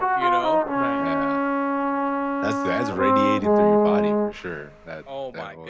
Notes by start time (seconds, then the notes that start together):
0.00 F#4
0.22 F4
0.43 D#4
0.66 C#4
2.96 C4
3.41 G#3